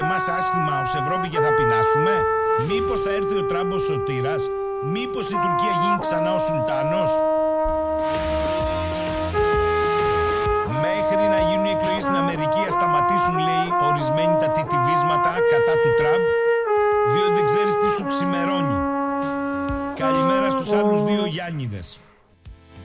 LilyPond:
\new Staff \with { instrumentName = "trombone" } { \time 4/4 \tempo 4 = 90 fis'2 a'2 | g'1 | f'4 dis'2.~ | dis'2 gis'2 |
dis'2 cis'8 dis'8 f'4 | fis'8 f'8 dis'4 f'4 ais'4~ | ais'4 gis'2 cis'4~ | cis'2 c'4 gis4 | }